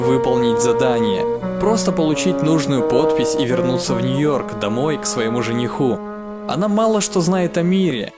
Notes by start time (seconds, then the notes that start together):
0.00 A#3
1.41 F#3
2.09 C#3
2.75 D#3
3.49 F3
3.86 F#3
4.20 G#3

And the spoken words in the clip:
выполнить задание– Просто получить нужную подпись и вернуться в Нью-Йорк, домой, к своему жениху. Она мало что знает о мире,